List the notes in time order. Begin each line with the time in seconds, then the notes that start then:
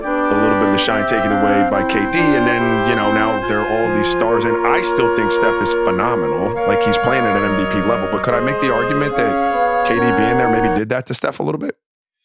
0.00 B3 D4 G4 D5
0.86 C4 E5
1.27 D4 F5
1.71 E4 C5 G5
2.13 D4 F4
2.56 E4 G4
2.98 C4 E4
3.40 F4 G#5
3.83 F3
4.26 A#3 A#4 C#5
6.54 A#4 C#5 F5
7.01 G#3
7.40 F#3 D#5
8.27 G#3 G#4 C5
9.10 C#4 C#5 F5
9.51 B3
9.93 A#3 C#4 F#5
10.38 D#4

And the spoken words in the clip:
a little bit of the shine taken away by KD, and then you know now there are all these stars, and I still think Steph is phenomenal. Like he's playing at an MVP level, but could I make the argument that KD being there maybe did that to Steph a little bit?